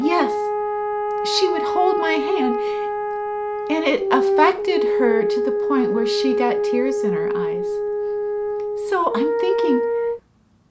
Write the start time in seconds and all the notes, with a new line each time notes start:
0.00 G#4
3.97 G4
4.55 G#4
9.06 A#4